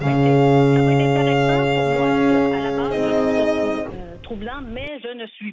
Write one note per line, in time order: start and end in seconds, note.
0.00 1.92 C#3
0.00 2.90 C#4
0.00 3.88 G#4
0.00 2.90 F5
1.92 2.88 C#4
2.88 3.85 C4
2.88 3.87 D#4
2.88 3.87 D#5